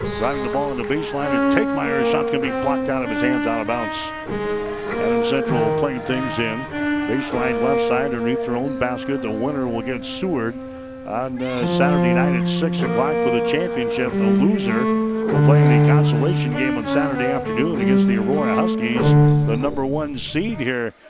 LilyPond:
\new Staff \with { instrumentName = "double bass" } { \time 4/4 \tempo 4 = 98 gis2 cis'4 ais4 | c'4 d'4 dis'4 gis4 | ais4 dis4 dis'4 d'4 | ais2 c'2~ |
c'2. f4~ | f4 ais2 g4 | a4 d2 d'8 cis'8 | b8 a8 g4 a4 d4 | }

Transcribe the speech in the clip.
Driving the ball on the baseline is Tegmeyer's shot's going to be blocked out of his hands out of bounds. Adam Central playing things in. Baseline left side underneath their own basket. The winner will get Seward on uh, Saturday night at 6 o'clock for the championship. The loser will play in the consolation game on Saturday afternoon against the Aurora Huskies, the number one seed here